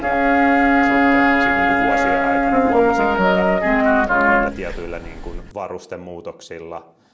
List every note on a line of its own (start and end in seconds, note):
0.00 0.87 C#4
0.00 3.62 C#4
0.00 2.75 G#4
0.00 3.18 F5
0.87 1.86 C#3
1.87 2.50 C#4
2.50 2.72 C4
2.72 2.94 A#3
2.72 3.61 A#4
2.97 3.17 G#3
3.17 3.61 F#3
3.17 4.07 D#5
3.61 4.08 G#3
3.61 4.05 C4
3.61 3.83 G#4
3.84 4.06 F#4
4.05 4.51 C#3
4.05 4.49 G#3
4.05 4.51 F4
4.05 4.50 C#5